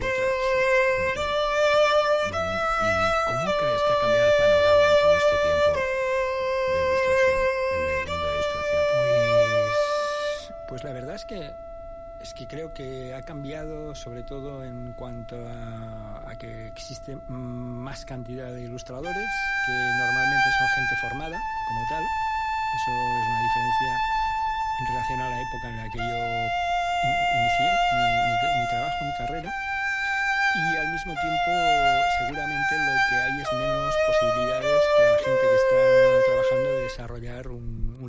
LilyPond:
\new Staff \with { instrumentName = "violin" } { \time 4/4 \tempo 4 = 52 c''4 d''4 e''4 d''4~ | d''4 c''2 d''4~ | d''4 e''2.~ | e''1~ |
e''8 g''2 a''4.~ | a''2~ a''8 f''4.~ | f''4. g''4. f''4 | g''4 dis''4 d''8 c''4. | }